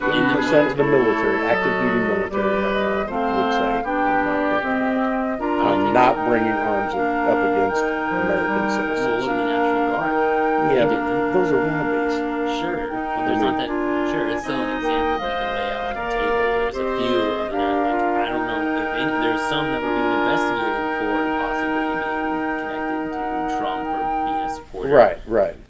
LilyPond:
<<
  \new Staff \with { instrumentName = "flute" } { \time 4/4 \tempo 4 = 78 b'4 cis''4 dis''4 d''8 dis''8 | f''4 g''8 d''8 dis''4 ais''4 | g''4 f''4 g''2 | f''4 g''4 f''2~ |
f''8. g''4 gis''4. g''8 f''16~ | f''4.~ f''16 dis''4 f''4 g''16~ | g''4.~ g''16 gis''4 g''4~ g''16~ | g''2 fis''4 g''4 | }
  \new Staff \with { instrumentName = "oboe" } { \time 4/4 fis'8 gis'8 a'2 b'4 | c''4 g'2 ais'4~ | ais'1~ | ais'1~ |
ais'2~ ais'8. dis''4~ dis''16~ | dis''8. d''4 c''4 ais'4~ ais'16~ | ais'1~ | ais'1 | }
  \new Staff \with { instrumentName = "clarinet" } { \time 4/4 d'4 e'4 fis'4 g'4 | c'4 d'4 c'4 f'4 | dis'4 d'4 dis'2 | d'4 dis'4 d'2~ |
d'8. dis'4 f'4 dis'4 c''16~ | c''8. ais'4 g'8 gis'8 g'8 f'8 dis'16~ | dis'4.~ dis'16 f'4~ f'16 dis'4~ | dis'1 | }
  \new Staff \with { instrumentName = "bassoon" } { \time 4/4 b4 a4 fis4 g4 | a4 b4 c'4 d'4 | dis'4 ais4 dis8 f8 g8 dis8 | ais4 dis4 ais2~ |
ais8. dis'4 d'4 c'8 ais8 gis16~ | gis8. ais4 c'4 d'4 dis'16~ | dis'4.~ dis'16 d'4 dis'4~ dis'16~ | dis'1 | }
>>